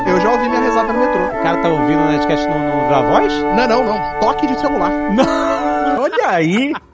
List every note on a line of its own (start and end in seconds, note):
0.00 0.46 B3
0.00 0.43 D4
0.00 0.46 B4
0.00 0.47 G#5
0.45 0.89 A3
0.45 0.87 E4
0.45 0.87 C#5
0.45 0.87 A5
0.87 1.32 B3
0.87 1.33 D4
0.87 1.30 B4
0.87 1.29 G#5
1.29 1.75 C#4
1.29 1.72 E4
1.29 5.98 A4
1.29 1.72 E5
1.72 5.12 D4
1.72 2.59 D4
1.72 5.16 F#5
2.59 4.72 D3
4.74 5.14 D4
5.13 5.57 C#4
5.13 5.56 E4
5.13 5.57 E5
5.57 5.98 D4
5.57 5.80 D4
5.57 5.98 F#5
5.80 5.98 C#4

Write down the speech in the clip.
Eu já ouvi minha risada no metrô. O cara tá ouvindo o Nerdcast no, no Viva Voz? Não, não, não. Toque de celular. Olha aí,